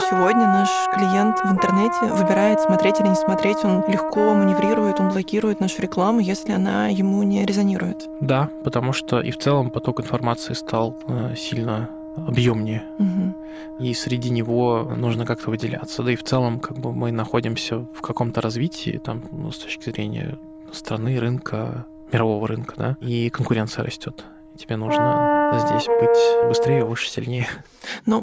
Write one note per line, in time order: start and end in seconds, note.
0.00 1.55 F#4
1.57 2.08 F4
2.08 4.14 D#4
4.14 5.16 D4
5.16 24.81 D#4
24.87 25.85 D4
25.85 26.88 A#3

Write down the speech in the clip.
сегодня наш клиент в интернете выбирает, смотреть или не смотреть, он легко маневрирует, он блокирует нашу рекламу, если она ему не резонирует. Да, потому что и в целом поток информации стал э, сильно объемнее. Угу. И среди него нужно как-то выделяться. Да и в целом, как бы мы находимся в каком-то развитии, там, ну, с точки зрения страны, рынка, мирового рынка, да, и конкуренция растет тебе нужно здесь быть быстрее, выше, сильнее. Но